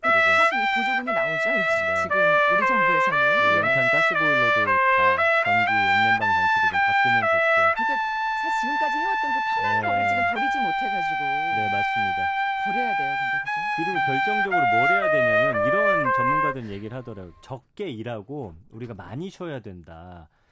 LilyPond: \new Staff \with { instrumentName = "trumpet" } { \time 4/4 \tempo 4 = 116 e''4 g''4 e''2 | d''4 c''4 d''4 e''4 | d''4 c''4 e''8 f''8 g''4 | a''4 g''4 e''4 a''4~ |
a''2. f''4 | g''1~ | g''2 gis''4 g''4 | f''4 dis''4 d''4 c''4 | }